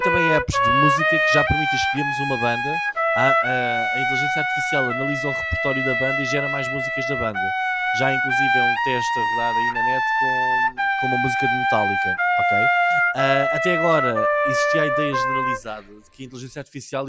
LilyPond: \new Staff \with { instrumentName = "trumpet" } { \time 4/4 \tempo 4 = 123 b'4 cis''4 dis''4 g''4 | gis''2 e''4 fis''4~ | fis''2 e''2~ | e''2. fis''4~ |
fis''4 g''4 ais''2 | a''2 g''2~ | g''4 f''2 e''4~ | e''4 d''2 c''4 | }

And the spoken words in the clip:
também apps de música que já permitem escolhermos uma banda, a, a, a inteligência artificial analisa o repertório da banda e gera mais músicas da banda já inclusive é um teste a rodar aí na net com, com uma música de Metallica, ok? Uh, até agora existia a ideia generalizada de que a inteligência artificial